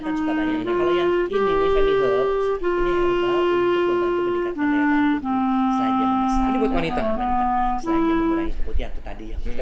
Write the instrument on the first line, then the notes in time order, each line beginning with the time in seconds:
clarinet
0.00 D#4
0.63 F4
1.30 G4
2.60 F4
4.55 D4
5.21 C4
6.85 B3
7.00 A3
7.15 B3
7.83 E4